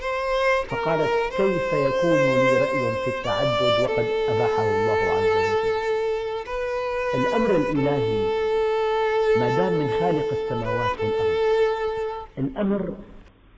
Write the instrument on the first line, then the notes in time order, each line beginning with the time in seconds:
violin
0.00 C5
0.69 A#4
1.30 C5
3.23 D5
3.87 A4
6.45 B4
7.75 A4
10.64 B4
10.97 A4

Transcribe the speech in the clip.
فقالت كيف يكون لي رأي في التعدد وقد أباحه الله عز وجل؟ الأمر الإلهي ما دام من خالق السماوات والأرض. الأمر